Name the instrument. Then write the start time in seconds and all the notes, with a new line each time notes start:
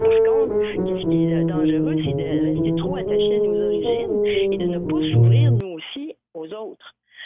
tuba
0.00 A3
0.48 G#3
0.77 F#3
1.03 E3
1.52 D#3
2.04 C#3
2.29 D#3
2.56 E3
2.82 F#3
3.05 G#3
3.84 A#3
4.07 G#3
4.32 G3
4.58 F3
4.85 D#3
5.11 A#2